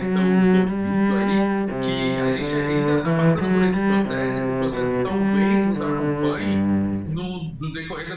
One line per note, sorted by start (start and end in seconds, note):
0.00 0.67 F#3
0.67 1.68 G3
1.70 2.37 C3
2.39 3.04 D3
3.04 3.38 E3
3.40 3.73 F#3
3.73 4.05 G3
4.05 4.72 C3
4.72 5.06 B2
5.09 5.74 G3
5.74 6.38 D3
6.38 7.05 G2